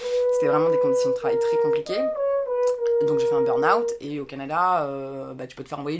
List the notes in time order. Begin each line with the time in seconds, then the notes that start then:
0.00 B4
1.21 A#4
1.86 D#5
2.15 C#5
2.46 B4
2.77 A#4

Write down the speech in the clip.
c'était vraiment des conditions de travail très compliquées. Donc j'ai fait un burn-out et au Canada, euh, bah, tu peux te faire envoyer